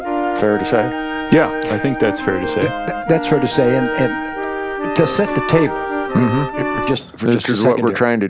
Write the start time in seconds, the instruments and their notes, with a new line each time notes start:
0.00 bassoon D4, clarinet F4, oboe A#4, flute F5
0.44 clarinet D#4, bassoon D#4, flute F#5
0.91 flute G5
1.32 bassoon D#3
1.77 bassoon D#4
1.99 bassoon D4
2.18 bassoon C4, oboe C5
2.40 bassoon A#3
2.59 bassoon G#3
2.65 flute F5
3.06 bassoon A#3, clarinet D4, oboe A#4
3.48 bassoon D#3, clarinet D#4, flute G5
4.33 bassoon D#4, clarinet G4
4.77 bassoon D4, oboe D#5, flute A5
4.99 bassoon C4
5.22 bassoon D4, clarinet F#4, oboe D5
5.45 bassoon D#4
5.65 clarinet G4, oboe A#4, flute G5
5.88 bassoon D4
6.06 bassoon C4, oboe D#5, flute A5
6.51 bassoon D4, clarinet F#4, oboe D5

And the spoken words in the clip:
fair to say? Yeah. I think that's fair to say. Th- That's fair to say. And, and to set the table, it- just for This just a is what we're trying to